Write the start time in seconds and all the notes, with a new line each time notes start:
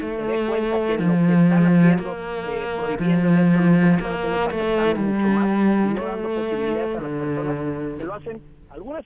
0.00 A3
0.98 F3
1.99 A#3
2.99 F3
4.00 A#3
4.50 A3
4.95 G3
5.99 A3
6.99 D3